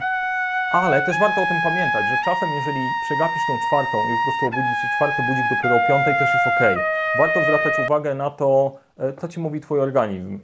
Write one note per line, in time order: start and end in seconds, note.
0.00 1.10 F#5
1.10 2.23 G#5
2.23 4.49 A#5
4.51 5.62 G#5
5.62 6.76 F5
6.76 7.88 D#5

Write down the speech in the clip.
Ale też warto o tym pamiętać, że czasem, jeżeli przegapisz tą czwartą i po prostu obudzić się czwarty budzik dopiero o piątej, też jest ok. Warto zwracać uwagę na to, e, co ci mówi Twój organizm.